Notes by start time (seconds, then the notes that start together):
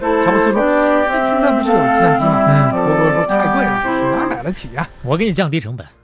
0.00 A3 E4 A4 C5
0.51 B3 D4 G4 D5
1.05 C4 E5
1.63 A3 A4 F5
2.19 G3 E4 E5
2.71 F3 A4 D5
3.25 G3 B3 G4
3.81 C3 E4 C5